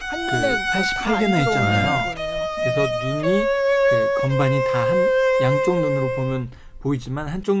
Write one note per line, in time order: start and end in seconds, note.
0.00 1.07 F#5
1.08 2.15 F5
2.16 3.22 D#5
3.22 4.29 C#5
4.29 6.43 C5